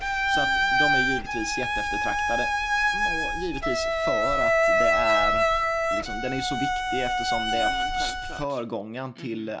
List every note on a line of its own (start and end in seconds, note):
0.00 1.20 G5
1.25 3.62 G#5
3.62 6.02 E5
6.04 8.44 F#5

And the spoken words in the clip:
Så att mm. de är givetvis jätteeftertraktade. Och givetvis för att det är Liksom, den är ju så viktig eftersom det ja, är förgångaren till mm.